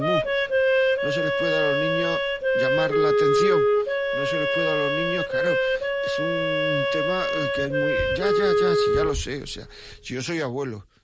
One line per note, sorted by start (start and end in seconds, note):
0.00 0.24 D#5
0.24 0.48 C#5
0.49 0.97 C5
0.97 2.41 C#5
2.41 2.89 C5
2.89 3.85 G#4
3.86 5.30 C#5
5.30 5.78 C5
5.80 7.70 C#5
7.70 8.18 C5
8.19 9.15 G#4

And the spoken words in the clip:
mu, no se les puede a los niños llamar la atención, no se les puede a los niños, claro, es un tema que es muy, ya, ya, ya, sí, ya lo sé, o sea, si yo soy abuelo